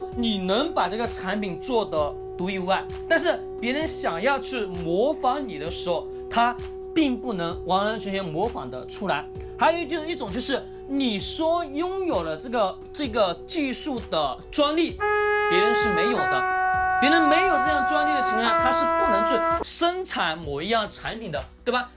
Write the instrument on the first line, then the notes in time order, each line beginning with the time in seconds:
trombone
0.00 F#4
14.99 G#4
16.16 F#4
18.45 E4